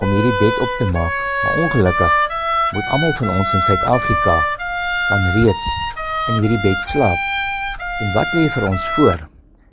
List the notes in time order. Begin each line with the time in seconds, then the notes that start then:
0.01 B4
0.94 C#5
1.84 D5
2.29 E5
2.73 F#5
3.22 E5
3.92 D5
4.58 F5
5.47 A#5
5.96 D#5
6.42 F5
6.86 G5
7.78 F5
8.70 E5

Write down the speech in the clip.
om hierdie bed op te maak, maar ongelukkig moet almal van ons in Suid-Afrika dan reeds in hierdie bed slaap. En wat lê vir ons voor?